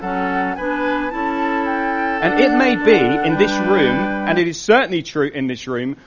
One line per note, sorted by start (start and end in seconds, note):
0.00 0.56 F#3
0.00 0.58 C#4
0.00 0.56 A4
0.00 0.55 F#5
0.55 1.12 B3
0.55 1.10 D4
0.55 1.12 B4
0.55 1.10 G#5
1.10 2.21 C#4
1.10 2.20 E4
1.10 3.28 A4
1.10 1.65 A5
1.65 2.19 G5
2.19 2.76 D4
2.19 4.40 D4
2.19 2.74 F#5
2.78 3.33 D3
2.78 2.91 A5
2.91 3.30 F#5
3.28 4.40 G3
3.28 4.38 B4
3.28 4.40 G5